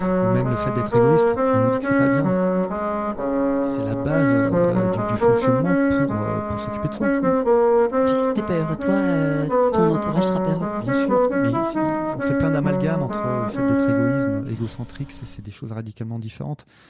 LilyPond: \new Staff \with { instrumentName = "bassoon" } { \time 4/4 \tempo 4 = 133 fis4 gis4 ais4 c'4 | cis'4 fis4 gis4 cis4~ | cis4 cis'4 f8 fis8 gis8 ais8 | c'8 cis'4 gis2 cis'8 |
c'8 ais4 c'4 gis4 cis'8~ | cis'4 b8 a8 gis8 fis4 gis8 | cis'8 b8 cis'8 e'8 dis'4 cis'4 | fis4 gis4 cis'2 | }